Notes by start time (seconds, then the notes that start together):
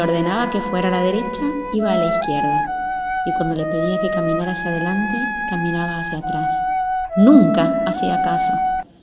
0.00 B4
1.78 E5
2.21 G#5
2.66 F#5
3.55 D#5
4.40 G#5
6.20 F#5
7.08 E5
7.93 F#5